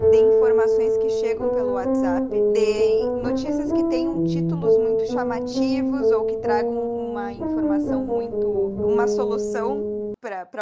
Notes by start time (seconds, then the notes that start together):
0.00 A3
1.40 B3
1.83 C4
2.29 G#3
2.77 A3
3.00 B3
3.23 C4
3.44 D4
3.69 E4
4.13 E3
4.63 A3
5.08 B3
5.54 C4
5.99 A3
6.43 A#3
7.40 D#4
7.62 D4
7.86 C4
8.08 A#3
8.31 G#3
8.53 G3
8.76 G#3